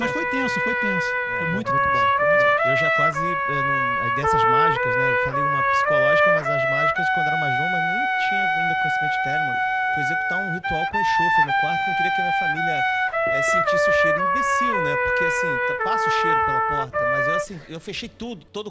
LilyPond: \new Staff \with { instrumentName = "trumpet" } { \time 4/4 \tempo 4 = 110 b'2. cis''4 | d''8. e''4 cis''2 a'16~ | a'8. b'4 cis''4 d''4 e''16~ | e''8. fis''2.~ fis''16~ |
fis''2.~ fis''8 g''8 | a''4 g''2 fis''4 | e''4 d''4 cis''4 b'4~ | b'4 a'2 d''4 | }